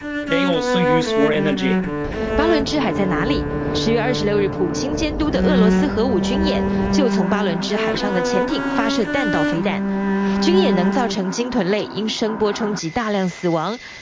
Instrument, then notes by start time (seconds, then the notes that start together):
cello
0.01 D4
0.27 C#4
0.53 B3
1.05 A3
1.34 G3
1.57 F#3
1.85 D3
2.14 A3
2.64 D3
5.33 F#3
5.84 G3
7.68 A3
7.97 B3
8.48 C#4
9.05 D4
9.56 G3